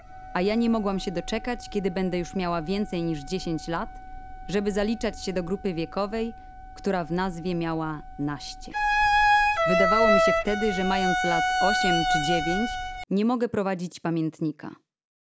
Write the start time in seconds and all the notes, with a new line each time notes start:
0.00 F#5
8.73 G#5
9.56 E5
10.46 F#5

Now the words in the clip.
a ja nie mogłam się doczekać, kiedy będę już miała więcej niż 10 lat, żeby zaliczać się do grupy wiekowej, która w nazwie miała naście. Wydawało mi się wtedy, że mając lat 8 czy 9, nie mogę prowadzić pamiętnika.